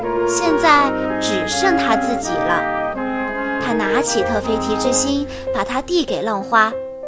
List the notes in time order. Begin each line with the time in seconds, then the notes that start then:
0.00 A#3 F4 A#4 C#5
0.73 C4 D#4 D#5
1.08 G#4
1.48 C#4 F5
1.83 C4
2.21 A#3 D#4 G4 D#5
2.93 G#3 C4 G#4 C5
3.33 C#4
3.65 D#3 D#4 A#4
4.03 A#3 G4
4.39 G#3 C4 D#4 G#4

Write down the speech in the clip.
现在只剩他自己了。他拿起特菲提之心，把它递给浪花。